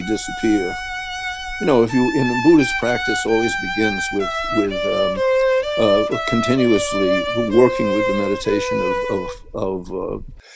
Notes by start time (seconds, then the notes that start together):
0.00 F#5
1.88 A5
2.58 G5
2.81 F#5
3.27 G5
4.19 E5
4.70 D5
5.15 C5
5.62 D5
6.11 E5
6.57 D5
7.50 C5
8.43 B4